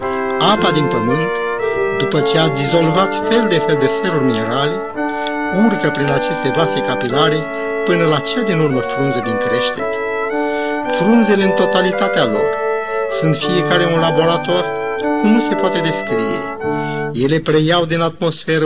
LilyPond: <<
  \new Staff \with { instrumentName = "trumpet" } { \time 4/4 \tempo 4 = 112 c''2 d''4 e''4 | f''2 e''2~ | e''4~ e''16 fis''2 g''8.~ | g''4~ g''16 e''2~ e''8.~ |
e''16 fis''4 d''4 e''4 fis''8.~ | fis''16 g''4 a''4 f''8 e''4~ e''16~ | e''4 d''4 g''2 | fis''4 e''2 fis''4 | }
  \new Staff \with { instrumentName = "horn" } { \time 4/4 g'4 a'4 ais'2 | a'1~ | a'2.~ a'16 b'8.~ | b'4~ b'16 a'2~ a'8.~ |
a'16 cis''4 b'4 a'4.~ a'16~ | a'16 b'8 cis''8 d''2~ d''8. | cis''4 a'4 b'4 a'4~ | a'4 b'4 a'2 | }
  \new Staff \with { instrumentName = "trombone" } { \time 4/4 e'4 f'2 g'4 | cis'4 d'2 cis'4~ | cis'4~ cis'16 d'2~ d'8.~ | d'4~ d'16 cis'2~ cis'8.~ |
cis'16 fis'2 e'4 d'8.~ | d'4~ d'16 b4 b'8. a'4~ | a'8 g'8 fis'4 d'4 e'4 | d'2 cis'4 a4 | }
  \new Staff \with { instrumentName = "tuba" } { \time 4/4 c'4 f4 ais4 a16 g8. | a8 g8 f8 g8 a2~ | a4~ a16 d'4 cis'4 b8.~ | b16 g4 a2~ a8.~ |
a16 ais4 b4 cis'4 d'8.~ | d'16 b4 g4.~ g16 a4~ | a4 d4 b4 cis'4 | d'4 g4 a4 d4 | }
>>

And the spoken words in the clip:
apa din pământ, după ce a dizolvat fel de fel de săruri minerale, urcă prin aceste vase capilare până la cea din urmă frunză din creștet. Frunzele în totalitatea lor sunt fiecare un laborator cum nu se poate descrie. Ele preiau din atmosferă